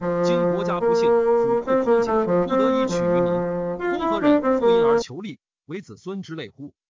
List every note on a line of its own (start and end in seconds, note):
0.01 0.79 F3
0.79 1.61 A#3
1.66 1.85 C4
1.85 2.05 A#3
2.06 2.25 A3
2.25 2.46 F3
2.48 2.88 C4
2.88 3.78 F3
3.78 3.99 F4
3.99 4.19 E4
4.21 4.41 D4
4.42 4.60 C4
4.60 5.01 A#3